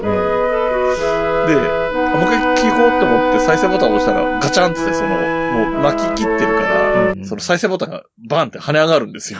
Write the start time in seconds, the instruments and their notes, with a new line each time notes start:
0.00 bassoon B3, clarinet G#4, oboe B4, flute D#5
0.48 clarinet A4
0.70 clarinet F#4
0.96 bassoon E3, clarinet G#4, flute E5
1.89 bassoon B3, clarinet D#4, flute F#5
4.74 bassoon E3, clarinet E4, flute G#5
5.71 bassoon G#3, flute E5
6.19 bassoon A3, oboe A4, flute C#5
6.65 bassoon G#3, clarinet F#4, flute D5
6.93 bassoon F#3